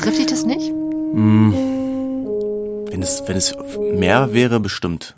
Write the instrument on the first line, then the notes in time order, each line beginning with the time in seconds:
tuba
0.00 D#4
1.51 C4
2.23 G#3
2.99 C#4
3.72 G#3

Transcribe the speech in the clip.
Trifft dich das nicht? Wenn es, wenn es mehr wäre, bestimmt.